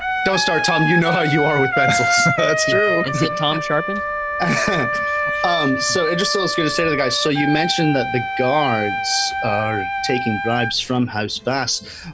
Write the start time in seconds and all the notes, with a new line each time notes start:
0.00 F#5
0.33 G#5
1.04 F#5
1.72 F5
2.37 D#5
3.07 D5
7.34 G5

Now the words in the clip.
Don't start, Tom. You know how you are with pencils. That's true. Is it Tom Sharpen? um, so Idrisil was going to say to the guys. So you mentioned that the guards are taking bribes from House Vass.